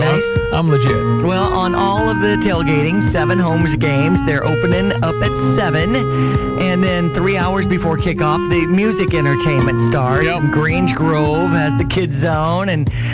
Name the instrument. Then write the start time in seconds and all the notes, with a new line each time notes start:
clarinet
0.00 A#4
0.66 G#4
1.27 F#4
1.60 F4
1.91 D#4
2.54 C#4
2.86 D#4
3.13 F4
3.46 D#4
3.78 C#4
4.39 A#4
5.04 G#4
8.14 F4
8.79 F#4
9.10 F4
10.02 F#4
10.34 D#4
10.68 C4
10.97 C#4
11.12 D#4
11.29 C#4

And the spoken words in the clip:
Nice. I'm, I'm legit. Well, on all of the tailgating, seven homes games, they're opening up at seven, and then three hours before kickoff, the music entertainment starts. And Grange Grove has the kids zone, and